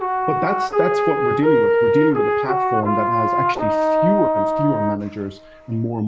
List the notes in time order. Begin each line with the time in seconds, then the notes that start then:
0.00 F#4
0.72 G#4
1.42 A#4
2.14 G#4
2.48 F#4
2.85 F4
3.58 D#4